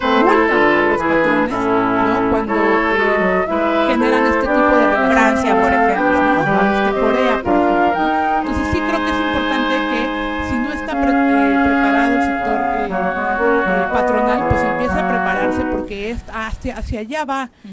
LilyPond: <<
  \new Staff \with { instrumentName = "flute" } { \time 4/4 \tempo 4 = 121 c''4 b'2 a'4~ | a'4 cis''4 dis''4 e''4 | c''4 d''4 e''4 f''4 | g''2 dis''4 f''4 |
g''4 gis''2.~ | gis''2 f''2~ | f''2 cis''2 | dis''4 cis''2 b'4 | }
  \new Staff \with { instrumentName = "oboe" } { \time 4/4 b'8 a'4. gis'4 e'4~ | e'4 a'2 b'4 | a'4 g'2 a'4 | g'4 b'4 c''4 ais'4~ |
ais'4 c''2.~ | c''2 gis'2~ | gis'2 fis'2~ | fis'4 gis'4 fis'2 | }
  \new Staff \with { instrumentName = "clarinet" } { \time 4/4 c'8 e'8 f'4 e'8 d'8 cis'4~ | cis'4 e'4 fis'4 e'4~ | e'4 d'4 c'2 | d'4 g'2 f'4 |
dis'1~ | dis'2 cis'2~ | cis'4 b4 ais8 b8 cis'8 ais8 | b2 ais4 dis'4 | }
  \new Staff \with { instrumentName = "bassoon" } { \time 4/4 a4 d4 e4 a,4~ | a,4 a4 gis8 fis8 gis4 | a4 b4 c'4 a4 | b4 g4 c'4 d'4 |
dis'4 gis2.~ | gis2 cis'2~ | cis'4 cis4 fis8 gis8 ais8 fis8 | b4 e4 fis4 b,4 | }
>>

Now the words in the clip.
multan a los patrones, ¿no? Cuando... Eh, generan este tipo de relaciones. Francia, por ejemplo. ¿no? este, Corea, por ejemplo, ¿no? Entonces sí creo que es importante que si no está eh, preparado el sector eh, eh, patronal, pues empiece a prepararse porque es hacia, hacia allá va,